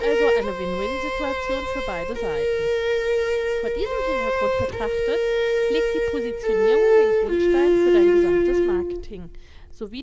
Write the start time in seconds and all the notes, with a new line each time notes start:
0.00 A#4
0.42 C5
2.14 A#4
3.85 C5
4.73 A#4
6.43 A4
7.28 F4